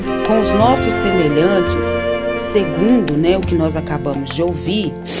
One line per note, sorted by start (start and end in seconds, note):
0.00 1.25 C4
0.00 0.67 C4
0.00 0.62 G4
0.00 0.67 D#5
0.62 1.28 A3
0.62 3.12 F4
0.62 1.29 F5
1.28 2.53 A#3
1.28 3.16 A#3
1.28 3.17 D5
2.56 3.18 C4